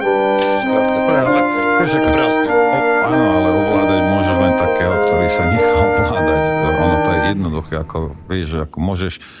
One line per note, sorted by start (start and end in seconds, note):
0.00 0.61 G3
0.00 0.64 D4
0.00 0.63 B4
0.00 1.22 G5
0.61 1.22 C4
0.61 1.24 D#4
0.61 1.54 C5
1.24 1.85 D4
1.24 1.85 F4
1.24 1.86 F5
1.54 4.26 A#4
1.85 2.47 D#4
1.85 2.45 D#4
1.85 2.47 G5
2.45 3.05 A#3
2.45 3.06 D4
2.45 3.09 F5
3.05 3.66 D#4
3.05 5.53 D#4
3.11 4.89 G5
3.70 4.30 D4
4.26 4.61 C4
4.26 5.48 C5
4.63 4.91 A#3
4.89 5.52 G#3
4.89 6.12 F5
5.53 6.15 A#3
5.53 6.12 D4
5.53 7.37 A#4
6.12 7.38 D#3
6.12 6.74 D#4
6.12 7.36 G5
6.74 7.35 D4